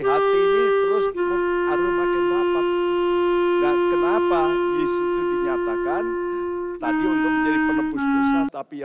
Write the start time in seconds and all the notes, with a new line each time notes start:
0.00 G4
1.14 F4
6.80 D#4
7.93 C#4